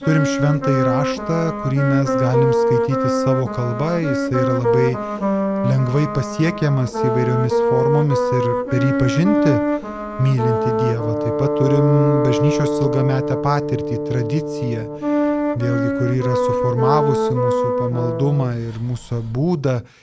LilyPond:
\new Staff \with { instrumentName = "bassoon" } { \time 4/4 \tempo 4 = 104 cis'4 c'4 gis4 cis'8 c'8 | ais4 c'4 gis4 cis'8 c'8 | ais8 gis8 g4 gis2 | a4 ais4 b4 cis'4 |
d'4 gis4 a4 d4~ | d1~ | d2 d'4 cis'4 | b4 a4 b4 e4 | }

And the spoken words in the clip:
turim šventą įraštą, kurį mes galim skaityti savo kalba, jis yra labai lengvai pasiekiamas įvairiomis formomis ir per jį pažinti mylinti Dievą. Taip pat turim bažnyčios ilgametę patirtį, tradiciją, vėlgi, kuri yra suformavusi mūsų pamaldumą ir mūsų būdą